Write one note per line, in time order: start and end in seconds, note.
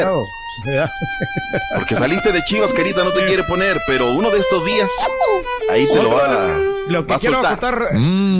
0.00 0.62 A#5
0.64 0.85 G#5
0.85 2.07 G5
2.07 2.48 F5
2.51 2.91 C5
2.91 3.32 D5
3.34 4.18 E5
4.19 4.37 D5
4.37 4.58 C5
4.58 4.99 B4
5.01 5.42 C5
5.43 5.60 B4
5.60 6.22 A4
6.26 7.09 G4